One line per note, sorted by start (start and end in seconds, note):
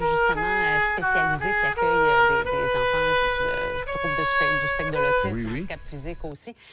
0.00 0.35 A#4
0.35 1.01 G#4
1.01 1.36 F#4
1.40 1.75 G#4
1.76 2.44 A#4
2.44 3.86 B4
3.86 4.92 C#5
4.94 5.29 B4